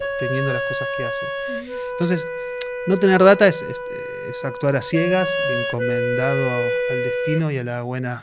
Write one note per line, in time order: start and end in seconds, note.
0.00 1.64 C#5
1.64 4.93 B4
4.93 5.75 C#5
5.77 7.41 B4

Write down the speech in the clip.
teniendo las cosas que hacen. Entonces, no tener data es, actuar a ciegas y encomendado al destino y a la buena